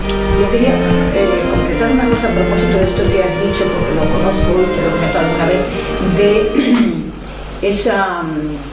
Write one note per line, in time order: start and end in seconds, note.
0.00 0.58 G3
0.00 0.57 G4
0.00 0.56 A#4
0.00 1.12 D#5
0.56 1.12 F3
0.56 1.12 C4
0.56 1.13 A4
1.12 1.39 A#3
1.12 1.69 A#3
1.12 1.71 F4
1.12 1.40 D5
1.39 1.68 C4
1.39 1.70 D#5
1.69 1.97 D3
1.69 1.98 D4
1.69 2.25 A#4
1.69 2.82 F5
1.97 2.26 D#3
1.97 2.27 A#3
2.25 2.83 F3
2.25 3.99 F4
2.25 2.82 A4
2.82 3.40 A#3
2.82 4.57 A#4
2.82 3.97 D5
3.40 3.97 G#3
3.98 4.55 G3
3.98 5.12 D#4
3.98 4.55 D#5
4.55 5.13 G#3
4.55 5.13 C5
4.55 5.69 F5
5.12 5.69 A#3
5.12 5.69 D4
5.12 5.42 A#4
5.42 5.70 G#4
5.69 6.83 D#3
5.69 6.85 A#3
5.69 6.85 G4
5.69 6.85 D#5